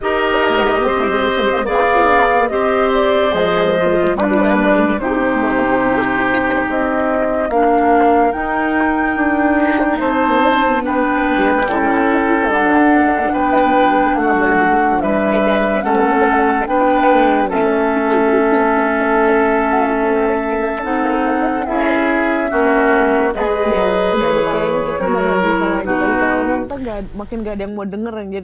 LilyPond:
<<
  \new Staff \with { instrumentName = "flute" } { \time 4/4 \tempo 4 = 72 dis''2 f''4 dis''8 d''8 | dis''4 d''4 c''2 | dis''4 f''4 g''2 | a''4 g''2 fis''4 |
g''4 fis''4 e''4 fis''4 | g''4 e''2.~ | e''4 fis''4 e''2 | dis''4 cis''2 b'4 | }
  \new Staff \with { instrumentName = "oboe" } { \time 4/4 ais'4 c''4 d''4 c''4~ | c''4 b'4 g'2~ | g'4 ais'2. | c''4 b'4 a'2 |
b'4 fis'4 b'4 a'4 | b'4 a'2.~ | a'2 gis'4 fis'4 | b'2 ais'4 fis'4 | }
  \new Staff \with { instrumentName = "clarinet" } { \time 4/4 g'2 gis'4 g'4 | gis'8 f'8 d'4 dis'2~ | dis'4 d'4 dis'2~ | dis'4 d'4 e'4 d'4~ |
d'2. cis'4 | d'4 cis'2.~ | cis'4 dis'4 e'4 cis'4 | gis'2 fis'8 e'8 dis'4 | }
  \new Staff \with { instrumentName = "bassoon" } { \time 4/4 dis'4 c'4 b4 c'4 | f4 g4 c2 | c'4 ais4 dis'4 d'4 | c'4 b4 cis'4 d'4 |
b4 a4 g4 a4 | b4 a2.~ | a4 c'4 cis'4 ais4 | gis8 fis8 e4 fis4 b,4 | }
>>